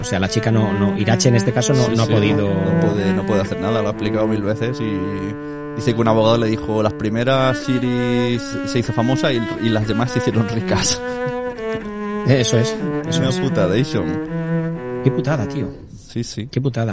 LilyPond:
\new Staff \with { instrumentName = "cello" } { \time 4/4 \tempo 4 = 122 b8 a8 g4 fis8 g8 a4 | d4 e4 fis8 g8 a4 | a,4 d2.~ | d2. d'8 cis'8 |
b4 cis'4 dis'4 e'8 dis'8 | cis'8 b8 ais8 fis8 b4. a8 | gis4 a4 d8 e8 fis8 e8 | dis4 e4 b,4 cis4 | }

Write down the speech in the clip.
O sea, la chica no, no, Irache en este caso no, Sí, no ha sí, podido. No, puede, no puede hacer nada, lo ha explicado mil veces y dice que un abogado le dijo las primeras Siri se hizo famosa y, y las demás se hicieron ricas. Eso es. Eso Una es. putadation. Qué putada, tío. Sí, sí. Qué putada.